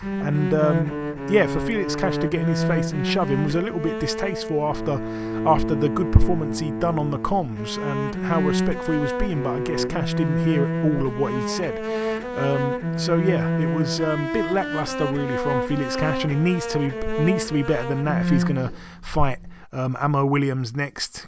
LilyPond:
\new Staff \with { instrumentName = "cello" } { \time 4/4 \tempo 4 = 103 g8 fis8 e8 d8 cis4 d4 | e4 fis8 g8 a2 | a,1~ | a,4 gis4 fis4 b4 |
b,4 e2 gis4 | a4 b4 e2 | e'4 d'8 c'8 b4 c'4 | ais4 a4 ais4 f4 | }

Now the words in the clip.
and um, yeah, for Felix Cash to get in his face and shove him was a little bit distasteful after after the good performance he'd done on the comms and how respectful he was being. But I guess Cash didn't hear all of what he'd said. Um, so yeah, it was um, a bit lackluster really from Felix Cash, and he needs to be needs to be better than that if he's going to fight um, Ammo Williams next.